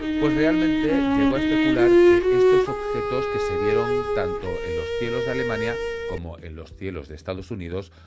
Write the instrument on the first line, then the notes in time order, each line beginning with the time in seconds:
viola
0.00 D#4
0.88 C#4
1.35 D#4
1.76 F4
2.20 F#4
2.65 G#4
4.44 A#4